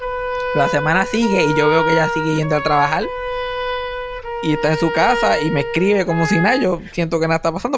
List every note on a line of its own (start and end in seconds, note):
0.00 1.20 B4
1.20 2.41 A#4
2.41 3.01 C#5
3.01 4.22 B4
4.23 6.05 A#4
6.07 6.68 G#4